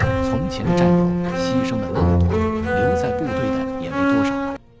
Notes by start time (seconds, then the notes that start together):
0.00 C4
0.65 F3
1.30 C4
1.97 F2
2.32 A3
2.64 B3
3.25 C4
3.90 C#4